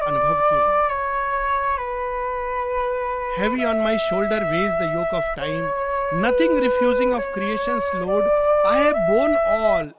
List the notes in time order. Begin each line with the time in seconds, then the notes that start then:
0.00 D5
0.88 C#5
1.77 B4
3.58 E5
5.38 C#5
6.25 B4
7.16 C#5
8.06 D5
8.93 E5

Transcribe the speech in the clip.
अनुभव की हैं। Heavy on my shoulder weighs the yoke of time nothing refusing of creation load I have borne all